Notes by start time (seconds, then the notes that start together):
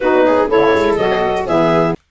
0.00 B3 D#4 F#4 B4
0.26 G#4
0.48 A3 E4 A4 C#5
0.74 G#3
0.95 F#3 F#4 D#5
1.46 E3 B3 G#4 E5